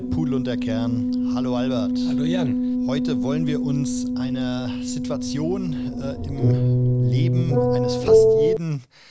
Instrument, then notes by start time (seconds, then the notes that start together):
tuba
0.00 B3
6.41 B2
7.50 B3
8.06 A3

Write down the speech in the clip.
Pudel und der Kern. Hallo Albert. Hallo Jan. Heute wollen wir uns einer Situation äh, im Leben eines fast jeden